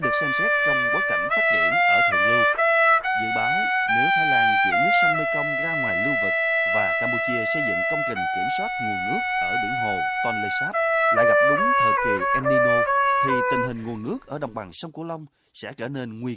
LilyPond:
\new Staff \with { instrumentName = "trumpet" } { \time 4/4 \tempo 4 = 140 d''2. e''4 | f''4 d''4 e''4 fis''4~ | fis''4 g''2 f''4 | e''1~ |
e''2. fis''4~ | fis''1~ | fis''4 e''4 d''4 cis''4 | b'8 cis''8 d''4 cis''4 b'4 | }